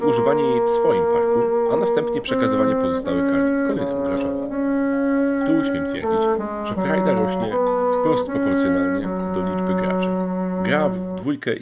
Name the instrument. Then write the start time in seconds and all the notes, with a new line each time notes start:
bassoon
0.00 A#3
2.27 C4
3.03 C#4
3.75 C#3
4.48 C#4
6.01 A3
6.37 G#3
6.75 F#3
7.49 B3
8.26 C#4
9.02 F#3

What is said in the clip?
używanie jej w swoim parku, a następnie przekazywanie pozostałych kart kolejnemu graczowi. Tu śmiem twierdzić, że frajda rośnie wprost proporcjonalnie do liczby graczy. Gra w dwójkę